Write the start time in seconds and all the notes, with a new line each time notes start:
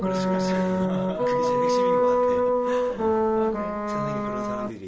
0.00 F#3
1.16 B3
2.97 A3
3.52 G#3